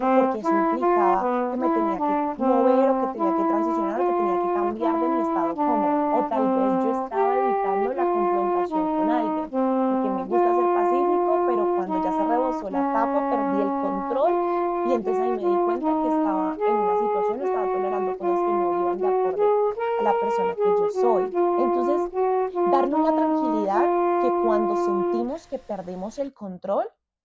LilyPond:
\new Staff \with { instrumentName = "saxophone" } { \time 4/4 \tempo 4 = 76 c'8 e'8 f'8 b8 e'8 d'8 c'4 | e'4 f'4 e'4 d'4 | c'4 g'4 f'4 dis'4 | c'4 f'2 dis'4 |
cis'2 f'4 fis'8 f'8 | dis'4 gis'4 fis'4 f'4 | fis'8 gis'8 ais'4 gis'8 fis'8 f'4 | fis'8 f'8 dis'4 f'2 | }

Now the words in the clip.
porque eso implicaba que me tenía que mover o que tenía que transicionar o que tenía que cambiar de mi estado cómodo. O tal vez yo estaba evitando la confrontación con alguien, porque me gusta ser pacífico, pero cuando ya se rebosó la tapa, perdí el control y entonces ahí me di cuenta que estaba en una situación, estaba tolerando cosas que no iban de acorde a la persona que yo soy. Entonces, darnos la tranquilidad que cuando sentimos que perdemos el control,